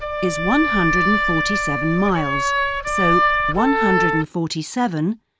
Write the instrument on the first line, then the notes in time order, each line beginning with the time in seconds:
oboe
0.00 D5
2.14 C#5
2.83 D5
3.56 A4